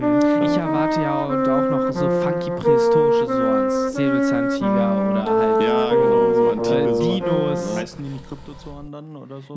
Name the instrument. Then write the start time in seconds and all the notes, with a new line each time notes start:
bassoon
0.00 D4
0.62 D#4
1.27 C4
1.94 F3
2.63 A#3
3.26 C4
3.93 C#4
4.60 G3
5.24 A3
5.87 A#3
6.56 A#2
7.19 F3